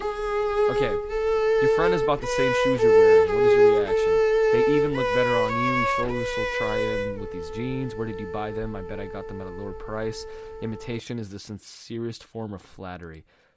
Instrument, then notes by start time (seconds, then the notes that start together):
viola
0.00 G#4
1.09 A4
2.22 B4
2.78 A4
3.27 G#4
3.86 A4
4.94 B4
5.49 C#5
6.09 B4
7.16 A4